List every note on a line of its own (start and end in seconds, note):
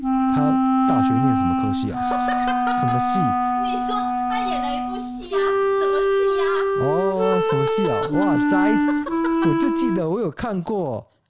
0.00 1.90 C4
1.90 5.23 B3
5.30 7.16 G4
7.16 8.10 A4
8.10 9.05 D4
9.06 10.01 E4